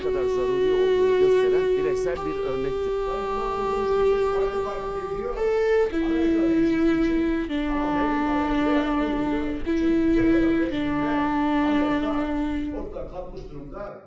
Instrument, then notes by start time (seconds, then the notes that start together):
viola
0.00 F#4
2.15 G4
5.36 A4
5.92 E4
7.49 D4
9.66 E4
10.70 D4